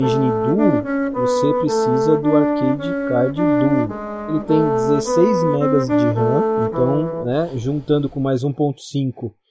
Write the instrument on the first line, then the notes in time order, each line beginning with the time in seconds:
bassoon
0.00 A3
0.56 D4
0.82 C#4
1.13 B3
1.66 A3
2.21 D4
2.77 C#4
3.36 D4
3.88 G#3
4.47 A3
5.04 B3
5.58 C4
5.87 D4
6.14 A3
6.71 E3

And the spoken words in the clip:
Engine Duo, você precisa do Arcade Card Duo. Ele tem 16 MB de RAM, então, né, juntando com mais 1.5